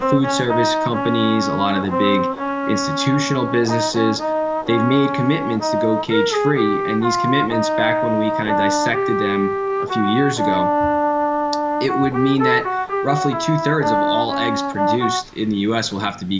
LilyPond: \new Staff \with { instrumentName = "trombone" } { \time 4/4 \tempo 4 = 126 c'8 cis'8 dis'4 cis'2 | c'4 cis'2~ cis'8. dis'16~ | dis'16 cis'8 dis'4 cis'2 dis'16~ | dis'8. ais'8 gis'8 g'4 f'4 dis'16~ |
dis'4.~ dis'16 d'4 g'4~ g'16~ | g'8. fis'4 d'2~ d'16~ | d'4 fis'8 g'8 a'8 fis'8 g'8 fis'8 | e'4 d'4 cis'4 d'8 fis'8 | }